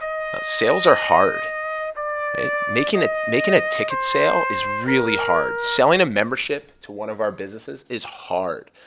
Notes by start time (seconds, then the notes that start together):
0.00 D#5
1.95 D5
2.93 D#5
3.89 C5
4.87 A#4